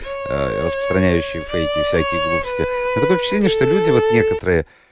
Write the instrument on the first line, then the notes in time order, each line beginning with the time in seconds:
violin
0.03 C#5
1.49 D5
1.95 C#5
2.43 B4
3.41 A4